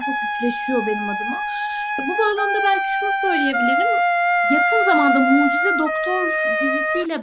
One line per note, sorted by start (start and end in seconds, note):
0.00 2.35 G#5
2.36 3.52 G5
3.52 5.85 F5
5.85 7.03 D#5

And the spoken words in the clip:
çok güçleşiyor benim adıma. Bu bağlamda belki şunu söyleyebilirim. Yakın zamanda Mucize Doktor dizisiyle